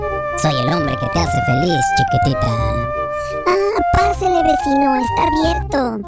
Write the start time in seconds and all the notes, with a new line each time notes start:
0.00 D5
1.24 F5
1.67 G5
2.08 F5
2.29 D#5
2.48 D5
3.73 F5
4.21 F#5
4.59 G#5
4.99 A#5
5.40 G#5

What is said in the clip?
Soy el hombre que te hace feliz, chiquitita. Ah, pásele vecino, está abierto.